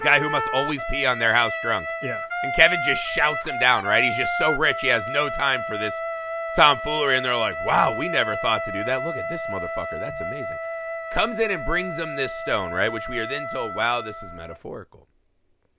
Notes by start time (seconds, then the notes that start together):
0.00 A4
0.77 E5
2.29 F5
3.05 E5
3.47 F5
3.67 G5
3.84 F5
4.61 E5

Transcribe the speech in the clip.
guy who must always pee on their house drunk. yeah. And Kevin just shouts him down, right? He's just so rich, he has no time for this tomfoolery. And they're like, wow, we never thought to do that. Look at this motherfucker. That's amazing. Comes in and brings them this stone, right? Which we are then told, wow, this is metaphorical.